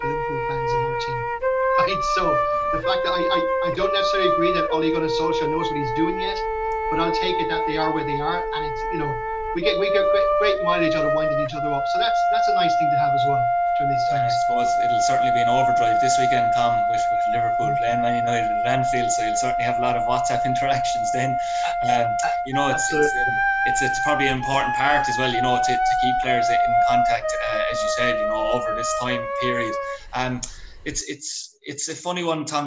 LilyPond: \new Staff \with { instrumentName = "flute" } { \time 4/4 \tempo 4 = 64 ais'4. c''8 d''4 c''4 | d''4 ais'4 a'2~ | a'2~ a'16 d''4 dis''8.~ | dis''16 f''2.~ f''8.~ |
f''1~ | f''1 | g''2 gis''4 fis''4 | f''4 dis''2 cis''4 | }